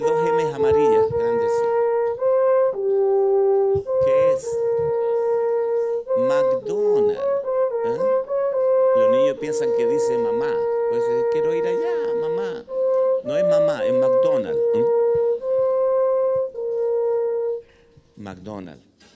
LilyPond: \new Staff \with { instrumentName = "horn" } { \time 4/4 \tempo 4 = 109 ais'4 a'4 ais'2 | c''4 g'2 c''4 | ais'2. c''4 | gis'4 cis''8 c''8 ais'8 c''8 cis''8 c''8~ |
c''4 ais'2.~ | ais'2. c''4 | d''4 c''4~ c''16 ais'4.~ ais'16 | c''2 ais'2 | }